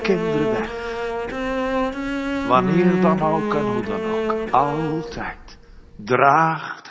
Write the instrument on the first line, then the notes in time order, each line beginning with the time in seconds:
cello
0.00 A3
0.65 A#3
1.30 C4
1.93 C#4
2.54 F#3
3.20 G#3
3.84 A3
4.49 A#3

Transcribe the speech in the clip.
kinderen weg. Wanneer dan ook en hoe dan ook. Altijd draagt